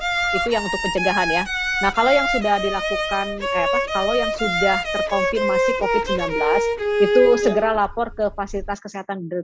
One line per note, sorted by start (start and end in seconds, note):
0.00 0.48 F5
0.51 0.97 A#5
0.97 1.45 G#5
1.45 1.94 F#5
1.95 2.41 F5
2.41 3.38 D#5
3.40 3.87 C#5
3.87 4.35 D#5
4.38 4.84 F5
4.84 5.08 D#5
5.10 5.34 C#5
5.35 5.80 C5
5.80 6.05 A#4
6.06 6.18 C5
6.18 6.29 C#5
6.29 6.77 A#4
6.78 7.75 G#4